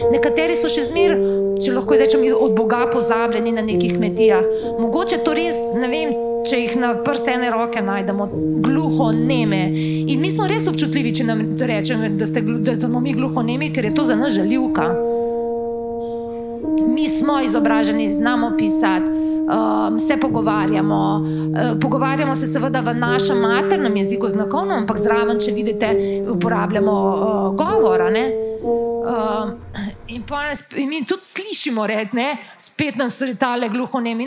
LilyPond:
\new Staff \with { instrumentName = "tuba" } { \time 4/4 \tempo 4 = 65 ais4 g4 a4 ais4 | f8 a8 ais2.~ | ais4 dis2.~ | dis2. dis'4 |
ais2 dis'4 d'4 | dis'2 dis2~ | dis4 g2 gis4 | g8 f8 g4 a4 ais4 | }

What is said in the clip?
Nekateri so še zmeraj, če lahko rečem, od Boga pozabljeni na nekih kmetijah. Mogoče to res, ne vem, če jih na prste ene roke najdemo, gluho neme. In mi smo res občutljivi, če nam rečemo, da, ste, da smo mi gluho nemi, ker je to za nas žaljivka. Mi smo izobraženi, znamo pisati, um, se pogovarjamo. Uh, pogovarjamo se seveda v našem maternem jeziku, znakovno, ampak zraven, če vidite, uporabljamo uh, govora. Ne? Um, in, nas, in mi tudi slišimo, reč, ne, spet nam so retale gluhonemi.